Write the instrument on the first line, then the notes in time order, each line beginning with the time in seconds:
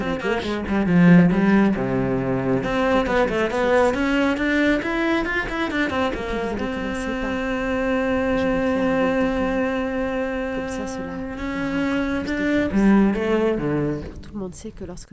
cello
0.00 C4
0.20 A#3
0.42 G#3
0.68 G3
0.86 F3
1.31 G3
1.76 C3
2.63 C4
3.06 B3
3.28 A3
3.50 B3
3.93 C#4
4.37 D4
4.82 E4
5.25 F4
5.49 E4
5.70 D4
5.90 C4
6.14 A#3
6.58 C4
11.37 C#4
12.26 D4
12.71 G3
13.14 A3
13.57 D3